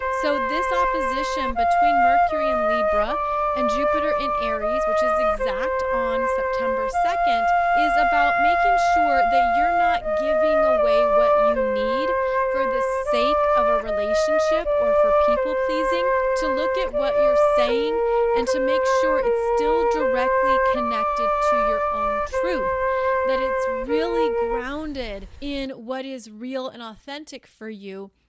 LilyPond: \new Staff \with { instrumentName = "flute" } { \time 4/4 \tempo 4 = 78 c''2 f''4 dis''4 | d''2 dis''4 c''4~ | c''4 f''2.~ | f''4 dis''4 d''4 c''4~ |
c''4 d''4 dis''4 d''4 | c''2 d''4 ais'4 | c''4 ais'4 c''4 d''4~ | d''4 c''2 ais'4 | }